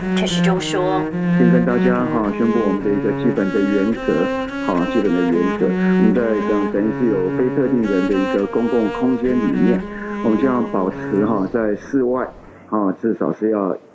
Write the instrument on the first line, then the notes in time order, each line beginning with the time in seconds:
cello
0.00 F#3
0.29 F3
0.56 D#3
1.12 F3
1.67 F#3
1.96 D#3
2.26 G#3
2.81 C#3
3.36 C#4
3.95 C4
4.49 C#4
4.78 C4
5.05 A#3
5.33 G#3
5.59 F#3
6.17 G#3
6.73 C#3
7.84 C#4
8.12 C4
8.39 A#3
9.27 G#3
9.54 F#3
9.79 G#3
10.90 C#3